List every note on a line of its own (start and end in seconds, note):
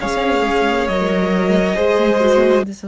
0.00 0.88 C#4
0.00 0.90 G#4
0.00 1.75 C#5
0.00 0.87 F5
0.87 1.76 F#3
0.87 1.75 A#4
0.87 2.64 D#5
1.75 2.64 G#3
1.75 2.19 G#4
1.75 2.64 C5
2.19 2.64 F#4